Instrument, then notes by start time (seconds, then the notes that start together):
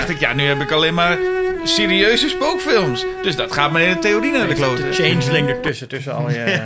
cello
0.00 G#4
1.03 F#4
1.55 E4
2.05 F#4
3.59 E4
4.59 F#4
5.13 B3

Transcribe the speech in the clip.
dacht ik, ja, nu heb ik alleen maar serieuze spookfilms. Dus dat gaat mijn hele theorie naar de De kloten. changeling ertussen, tussen al je...